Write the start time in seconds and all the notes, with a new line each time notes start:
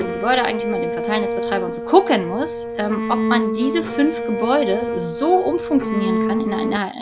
0.00 A#3
2.90 A3
3.87 A#3
5.81 A3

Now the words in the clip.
dem Gebäudeeigentümer, dem Verteilnetzbetreiber und so gucken muss, ähm, ob man diese fünf Gebäude so umfunktionieren kann in einer,